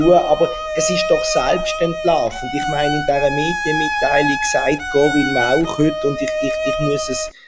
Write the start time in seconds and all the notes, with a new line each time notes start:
0.00 D#5
2.30 F#5
3.12 G#5
4.79 F#5
5.64 D#5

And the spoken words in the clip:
tun, aber es ist doch selbstentlarvend. Ich meine, in dieser Medienmitteilung sagt Corinne Mauch heute, und ich, ich, ich muss es